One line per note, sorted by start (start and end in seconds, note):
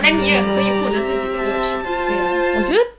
0.00 0.91 G3
0.00 1.84 G4
0.00 0.93 D5
0.00 1.37 A#5
0.94 1.84 C4
0.94 1.83 E5
1.37 2.71 A5
1.83 2.71 F4
1.83 2.71 C5